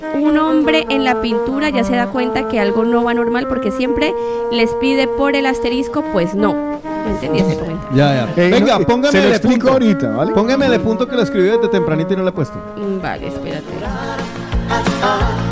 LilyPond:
\new Staff \with { instrumentName = "bassoon" } { \time 4/4 \tempo 4 = 141 dis'8 d'8 c'8 ais8 a4 ais8 gis8 | g4 a4 ais2 | c'4 ais2.~ | ais2 dis'4 d'4 |
dis'4 dis4 gis2 | cis2. cis'4 | a8 gis8 fis4 cis'4 ais4 | fis4 gis2 cis4 | }